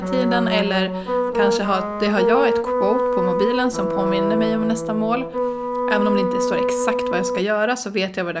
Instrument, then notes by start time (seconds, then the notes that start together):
bassoon
0.00 F#3
1.05 B3
1.33 A#3
1.61 G#3
2.15 A#3
2.63 B3
3.72 E3
5.31 B3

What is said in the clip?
tiden eller kanske har, det har jag ett quote på mobilen som påminner mig om nästa mål. Även om det inte står exakt vad jag ska göra så vet jag vad det